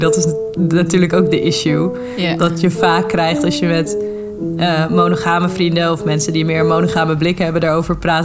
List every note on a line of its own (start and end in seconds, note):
0.00 0.55 A3
0.56 1.10 E3
1.10 1.64 A3
1.66 2.20 B3
2.20 2.74 E3
2.74 3.29 A3
3.30 3.84 D4
3.84 4.37 G#3
4.37 4.90 E3
4.90 5.44 A3
5.45 5.98 F#3
5.98 6.52 G#3
6.56 7.11 A3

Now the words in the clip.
Dat is natuurlijk ook de issue. Dat je vaak krijgt als je met eh, monogame vrienden of mensen die meer een monogame blik hebben daarover praten.